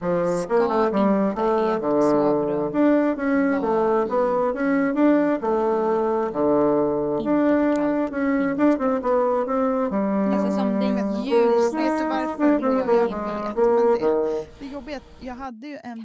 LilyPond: \new Staff \with { instrumentName = "bassoon" } { \time 4/4 \tempo 4 = 133 f4 ais8 a8 g4 a4 | d2 d'4 cis'4 | a4 b4 cis'4 d'4 | a2 d2 |
d'2 cis'4 d'8 c'8 | b4 c'4 g2~ | g4 ais4 dis'4. d'8 | c'8 ais8 gis4 ais4 dis4 | }